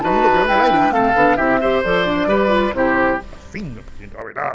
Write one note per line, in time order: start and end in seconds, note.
0.00 0.47 D#4
0.00 0.48 F#4
0.00 0.94 B4
0.00 0.45 A5
0.47 0.91 E4
0.47 0.69 E4
0.47 0.92 G5
0.69 0.91 D4
0.91 1.13 A3
0.91 1.14 C4
0.91 1.36 A4
0.91 1.36 F5
1.14 1.37 B3
1.14 1.37 D4
1.36 1.83 C4
1.36 1.60 E4
1.36 1.59 G4
1.36 1.82 E5
1.61 1.84 G4
1.61 2.28 C5
1.83 2.26 F3
1.83 2.05 A4
1.83 2.74 D5
2.05 2.28 D4
2.26 2.71 G3
2.26 2.48 G4
2.26 2.73 B4
2.48 2.70 F4
2.72 3.18 C3
2.72 3.19 E4
2.72 3.22 G4
2.72 3.20 C5